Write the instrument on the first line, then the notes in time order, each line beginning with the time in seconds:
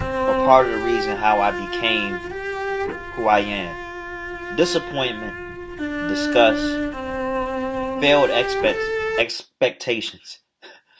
cello
0.00 C4
0.59 G4
1.15 F4
2.30 G4
2.91 F4
5.78 D4
6.92 C4
8.06 G4
8.67 A4